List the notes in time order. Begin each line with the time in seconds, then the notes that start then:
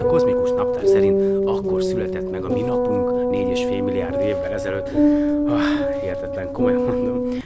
0.00 B3
0.81 G3
1.62 F#3
2.48 B3
4.09 C#4
4.94 D4
5.75 C#4
6.58 B3